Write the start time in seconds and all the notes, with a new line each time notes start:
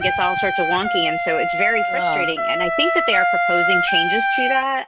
0.00 G5
0.81 F5
2.36 E5
3.11 F5
3.86 G5